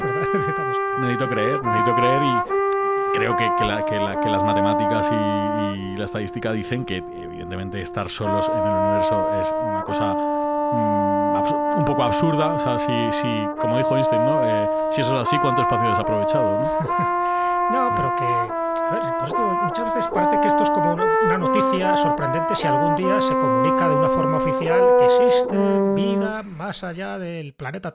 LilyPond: \new Staff \with { instrumentName = "trombone" } { \time 4/4 \tempo 4 = 73 g'2 f'4 g'4 | f'8 dis'8 d'2 f'4~ | f'2 dis'2 | d'1~ |
d'8 dis'2 f'4 dis'8~ | dis'8 f'2 e'4 f'8 | e'8 d'4 a'8 c'8 d'8 e'8 d'8 | c'2 b4 g4 | }